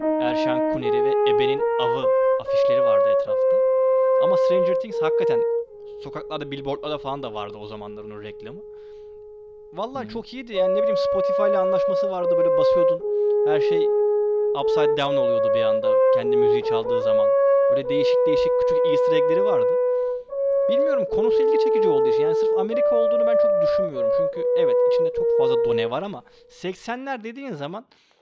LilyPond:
\new Staff \with { instrumentName = "horn" } { \time 4/4 \tempo 4 = 74 dis'4 gis'4 ais'8 c''8 cis''4 | c''2 ais'4 gis'4~ | gis'1~ | gis'4 cis''2 c''4 |
gis'2 a'8 cis''4 c''8 | gis'8 a'16 b'16 cis''4 b'2~ | b'4 cis''4 a'2 | d''4. cis''8 b'4 ais'4 | }